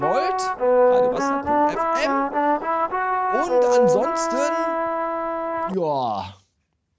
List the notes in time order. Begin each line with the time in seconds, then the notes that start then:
0.00 F#4
0.58 B3
1.16 C#4
1.44 D4
1.75 E4
2.02 C#4
2.31 D4
2.61 E4
2.90 F#4
3.47 B3
4.01 E4